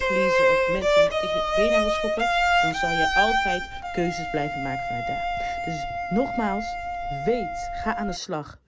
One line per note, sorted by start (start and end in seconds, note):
0.00 0.79 C5
0.81 1.09 D5
1.11 2.19 D#5
2.19 2.73 F5
2.73 3.81 G5
3.81 8.17 F5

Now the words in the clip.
pleasen of mensen niet tegen de benen wil schoppen, dan zal je altijd keuzes blijven maken vanuit daar. Dus nogmaals, Weet, ga aan de slag.